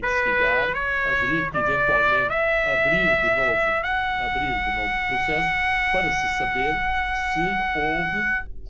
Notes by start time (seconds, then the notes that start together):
0.02 B4
0.73 C#5
1.53 D5
2.29 E5
3.83 F#5